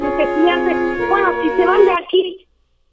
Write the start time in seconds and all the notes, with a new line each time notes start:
0.00 C#4 F4 G#4 C#5
0.49 C4
0.98 A#3 A#4
1.48 F#4